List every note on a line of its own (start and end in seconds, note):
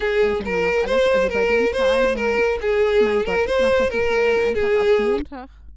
0.00 0.42 G#4
0.45 0.86 A#4
0.86 1.29 C5
1.29 1.72 A#4
1.73 2.15 C5
2.15 2.58 A#4
2.61 3.25 G#4
3.25 3.46 A#4
3.46 3.90 C5
3.90 4.54 A#4
4.54 5.19 G#4